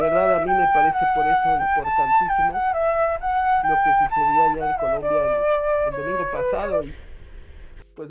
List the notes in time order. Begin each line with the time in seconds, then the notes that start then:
0.00 E5
0.46 G5
0.92 F#5
1.58 G5
1.83 A5
2.28 G5
2.52 F#5
2.73 E5
3.20 F#5
3.62 G5
4.10 A5
4.59 F#5
4.77 E5
5.01 D5
5.91 C#5
6.35 B4
6.61 C#5
6.70 D5